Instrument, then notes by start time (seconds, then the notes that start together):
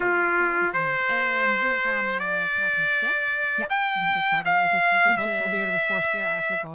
trumpet
0.00 F4
0.73 C5
2.19 D5
3.69 G5
4.45 F5
5.17 E5